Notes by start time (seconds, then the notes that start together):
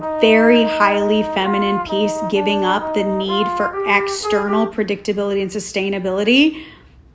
0.00 D#4
1.42 F4
1.87 D#4
2.33 D4
2.80 D#4
3.28 F4
3.72 G4
4.23 G#4
4.47 G4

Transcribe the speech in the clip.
very highly feminine piece, giving up the need for external predictability and sustainability,